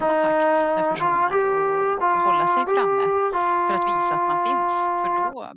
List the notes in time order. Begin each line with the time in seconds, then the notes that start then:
0.00 D#4
0.99 F4
1.30 G4
2.00 F4
2.67 G4
3.32 F4